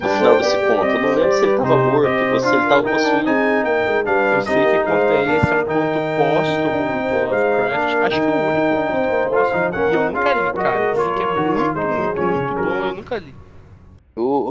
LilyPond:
<<
  \new Staff \with { instrumentName = "trumpet" } { \time 4/4 \tempo 4 = 148 g''2 dis''4 d''4 | c''4 dis''4 f''4 g''4 | gis''4 g''4 f''4 dis''4 | f''2 g''2~ |
g''2 f''2 | g''2. f''4 | fis''4 f''4 dis''4 cis''4~ | cis''4 c''4 cis''4 ais'4 | }
  \new Staff \with { instrumentName = "horn" } { \time 4/4 b'8 c''8 d''4. c''4 b'8 | g'4 c''4. ais'4. | gis'4 ais'4 b'4 g'4 | c''4 ais'2.~ |
ais'4 c''2 ais'4~ | ais'2 c''2 | ais'4 gis'8 cis''8 ais'2~ | ais'4 gis'2~ gis'8 fis'8 | }
  \new Staff \with { instrumentName = "trombone" } { \time 4/4 d'4 g'2. | dis'4 g'4 f'4 dis'8 d'8 | dis'2 d'4 dis'4~ | dis'4 d'4 dis'2~ |
dis'2. d'4 | dis'2. f'8 dis'8 | cis'8 dis'8 f'4 fis'4 f'4 | fis'8 f'8 dis'4 cis'2 | }
  \new Staff \with { instrumentName = "tuba" } { \time 4/4 g8 a8 b8 g8 c'4 g4 | c4 c'4 d'4 dis'4 | c'4 ais8 gis8 g4 c'8 ais8 | gis4 ais4 dis2 |
dis'8 d'8 c'8 ais8 gis4 ais4 | dis4 dis'8 d'8 c'8 ais8 a8 f8 | ais8 c'8 cis'8 ais8 fis8 gis8 ais8 fis8 | dis4 gis8 fis8 f8 cis8 fis4 | }
>>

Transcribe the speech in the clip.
do final desse conto. Eu não lembro se ele estava morto ou se ele estava possuído. Eu sei que conto é esse, é um conto póstumo do Lovecraft. Acho que o único conto póstumo, e eu nunca li, cara. Dizem que é muito, muito, muito bom, eu nunca li. Ô,